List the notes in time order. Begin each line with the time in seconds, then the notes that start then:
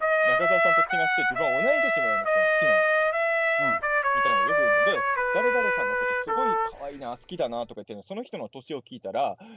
0.00 D#5
0.40 E5
0.89 F#5
1.34 E5
2.24 D#5
3.12 E5
3.82 D5
4.03 C#5
4.48 D5
4.94 C#5
5.16 B4
6.27 A4